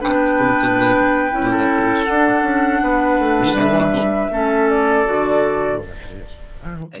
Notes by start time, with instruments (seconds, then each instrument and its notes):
0.00 bassoon B3, clarinet D4, oboe B4, flute G5
1.31 bassoon C#4, clarinet E4
1.50 oboe A4
2.04 clarinet D4, bassoon D4, flute F#5
2.42 bassoon C#4
2.82 bassoon B3, oboe B4
3.18 bassoon A3
3.52 bassoon G3, flute E5
4.30 bassoon A3, clarinet C#4, oboe A4
4.69 flute D5
5.05 bassoon D3, clarinet F#4